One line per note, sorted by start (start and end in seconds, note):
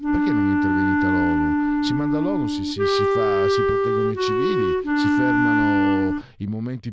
0.00 2.76 D4
2.76 4.13 G4
4.13 4.82 F#4
4.83 6.21 D4